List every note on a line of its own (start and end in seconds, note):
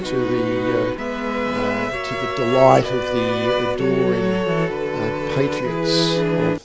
0.00 0.95 B2
0.00 0.95 D#4
0.00 0.94 F#4
0.00 0.97 B4
0.97 1.90 G#3
0.97 1.91 B3
0.97 1.91 B4
0.97 2.82 E5
1.90 2.84 A#3
1.90 5.66 F#4
1.90 2.83 C#5
2.82 3.79 B3
2.82 3.76 B4
2.82 3.76 D5
3.77 4.46 F#3
3.77 5.64 A4
3.77 4.70 C#5
4.46 4.69 E3
4.69 5.63 D3
4.69 6.57 B4
5.64 6.57 E3
5.64 6.15 E4
5.64 6.58 G#4
6.15 6.58 D4